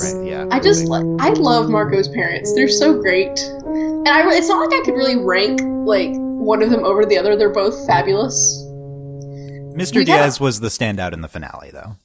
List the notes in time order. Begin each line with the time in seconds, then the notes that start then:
0.00 F#3
0.62 E3
1.23 D#3
1.83 C#3
2.42 G#3
3.03 C#4
3.65 D#4
4.23 E4
4.85 B3
5.45 C4
6.67 C#4
7.88 C#3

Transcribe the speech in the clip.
Right, yeah. I just lo- I love Marco's parents. They're so great. And I it's not like I could really rank like one of them over the other. They're both fabulous. Mr. we Diaz was the standout in the finale, though.